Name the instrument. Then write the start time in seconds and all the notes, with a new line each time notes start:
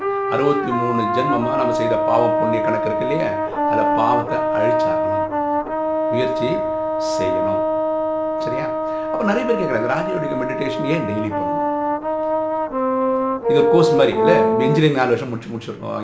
trombone
0.00 G4
0.69 F4
1.39 D#4
3.55 D4
4.25 D#4
5.30 D4
5.66 D#4
11.30 D4
12.01 D#4
12.70 C4
13.40 A#3
14.12 A3